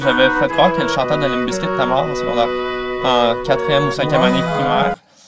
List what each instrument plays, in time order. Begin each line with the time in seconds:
0.00 bassoon B3, clarinet D#4, oboe F#4, flute B4
0.47 bassoon E3, clarinet E4, oboe G#4
0.75 oboe A#4, flute C#5
0.98 bassoon B2, clarinet F#4, oboe B4, flute D#5
1.48 bassoon F#3, oboe A#4, flute C#5
1.95 bassoon B2, oboe B4, flute D#5
2.98 bassoon B3
3.45 bassoon A#3, flute C#5, oboe C#5
3.97 bassoon B3, oboe B4, flute D#5
4.47 bassoon G#3, clarinet G#4, flute F5